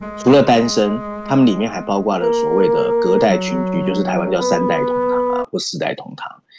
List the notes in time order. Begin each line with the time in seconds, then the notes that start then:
0.00 G#3
2.19 A#3
3.28 F#3
4.37 B3